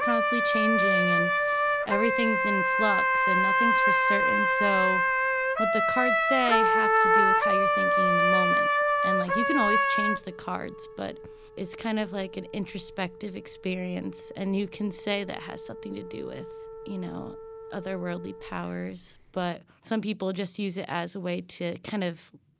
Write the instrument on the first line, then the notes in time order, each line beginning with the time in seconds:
trumpet
0.00 D5
1.90 C5
5.56 E5
6.50 A4
7.41 D5
9.28 C#5
10.18 A4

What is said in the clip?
constantly changing and everything's in flux and nothing's for certain. So what the cards say have to do with how you're thinking in the moment. And like you can always change the cards, but it's kind of like an introspective experience. And you can say that has something to do with, you know, otherworldly powers. But some people just use it as a way to kind of